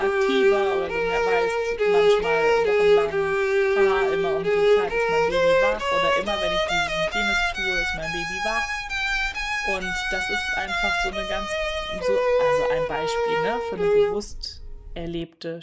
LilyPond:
\new Staff \with { instrumentName = "violin" } { \time 4/4 \tempo 4 = 135 g'2 ais'2 | gis'4 ais'4 gis'4 g'4~ | g'2 gis'4 ais'4 | c''4 cis''4 dis''4 f''8 dis''8 |
f''4 fis''4 gis''2 | g''4 gis''4 fis''2 | f''4 dis''2 b'4~ | b'4 ais'2 gis'4 | }